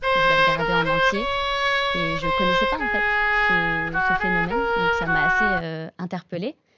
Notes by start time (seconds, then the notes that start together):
0.02 C5
0.58 A#4
0.85 C5
1.13 C#5
2.21 C5
2.79 G#4
3.93 F#4
4.19 G#4
4.50 A#4
5.06 F#4